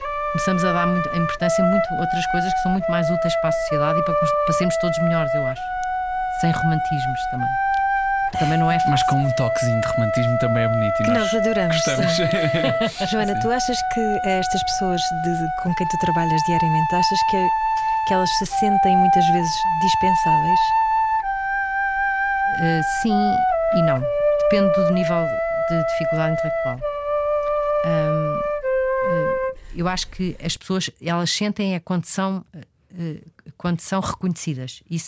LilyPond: \new Staff \with { instrumentName = "flute" } { \time 4/4 \tempo 4 = 65 d''4. e''8 fis''4 e''4 | d''4 e''4 fis''2 | g''4 fis''4 e''2~ | e''2 fis''2~ |
fis''4 a''2. | g''4 a''2 g''4~ | g''4 fis''8 e''8 d''4 e''4~ | e''4 d''2 c''4 | }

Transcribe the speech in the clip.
começamos a dar muito, a importância a muito outras coisas que são muito mais úteis para a sociedade e para, para sermos todos melhores, eu acho. Sem romantismos também. Também não é fácil. Mas com um toquezinho de romantismo também é bonito. E que nós, nós adoramos. Joana, Sim. tu achas que estas pessoas de, com quem tu trabalhas diariamente, achas que, que elas se sentem muitas vezes dispensáveis? Uh, sim e não depende do nível de dificuldade intelectual. Um, uh, eu acho que as pessoas elas sentem a quando são, uh, quando são reconhecidas, isso